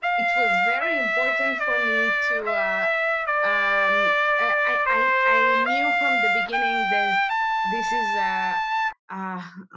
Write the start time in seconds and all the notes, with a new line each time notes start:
0.02 F5
0.80 E5
1.59 D5
2.45 E5
3.26 D5
4.86 C5
5.65 F5
6.52 G5
7.29 A5